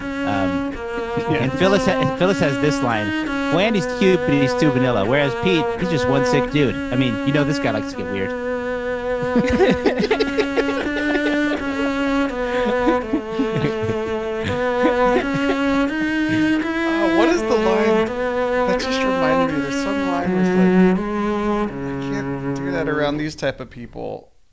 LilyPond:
\new Staff \with { instrumentName = "cello" } { \time 4/4 \tempo 4 = 83 cis'4 ais4 c'4 cis'4 | dis'8 cis'8 b2 ais4 | b4 cis'2 b4~ | b2 cis'4 d'4 |
cis'4 b4 a2 | b4 cis'4 dis'4 e'4 | a4 b4 c'4 cis'4 | fis4 gis4 cis2 | }